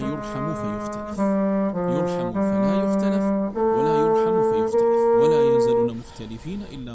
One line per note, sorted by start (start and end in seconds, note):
0.00 1.16 G#3
1.16 1.72 G3
1.72 2.31 F3
2.33 3.51 G3
3.53 4.71 A3
4.71 5.88 A#3